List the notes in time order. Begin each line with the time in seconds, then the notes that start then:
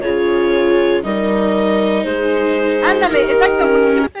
0.00 C#3 F4 G#4 C#5
1.03 G3 D#4 A#4 D#5
2.04 G#3 G#4 C5
3.08 D#3 G4 A#4
3.60 C#4